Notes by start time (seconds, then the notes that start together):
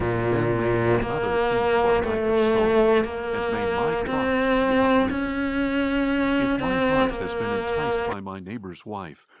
0.00 A#2
1.01 A#3
2.03 A3
3.04 A#3
4.07 C4
5.09 C#4
6.59 C4
7.09 A#3